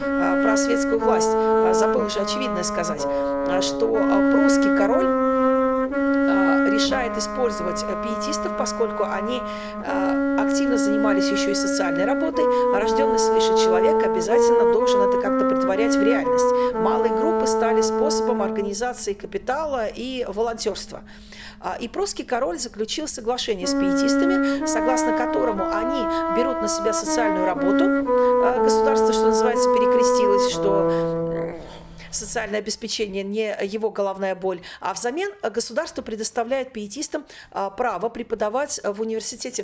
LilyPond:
\new Staff \with { instrumentName = "bassoon" } { \time 4/4 \tempo 4 = 61 cis'4 a4 gis4 cis4 | cis'4 c'4 cis'4 gis4~ | gis2 cis'2~ | cis'8 b8 a4. ais8 b8 c'8 |
cis'8 b8 a2 gis4~ | gis1 | cis'4 dis'4 e'4. dis'8 | cis'8 b8 a4 b4 e4 | }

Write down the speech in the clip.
про светскую власть забыл уже очевидное сказать, что прусский король а, решает использовать э, пиетистов, поскольку они а, активно занимались еще и социальной работой. Рожденный свыше человек обязательно должен это как-то притворять в реальность. Малые группы стали способом организации капитала и волонтерства. А, и прусский король заключил соглашение с пиетистами, согласно которому они берут на себя социальную работу– Э, государство, что называется, перекрестилось, что социальное обеспечение не его головная боль, а взамен государство предоставляет пиетистам право преподавать в университете